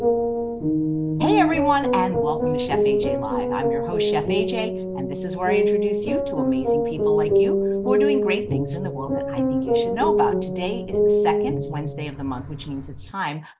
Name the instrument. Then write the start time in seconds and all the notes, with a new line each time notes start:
tuba
0.00 A#3
0.61 D#3
1.19 D#4
1.53 C#4
1.82 B3
2.13 A#3
2.39 B3
2.71 G#3
3.02 C#4
3.30 B3
3.60 A#3
3.91 G#3
4.26 F#3
5.44 G#3
6.06 C#4
6.36 C4
6.64 A#3
6.97 G#3
7.29 G3
7.83 G#3
8.50 C#3
9.08 C#4
9.35 C4
9.67 A#3
10.00 G#3
10.29 F#3
10.91 G#3
11.49 C#3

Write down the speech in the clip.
Hey everyone, and welcome to Chef AJ Live. I'm your host, Chef AJ, and this is where I introduce you to amazing people like you who are doing great things in the world that I think you should know about. Today is the second Wednesday of the month, which means it's time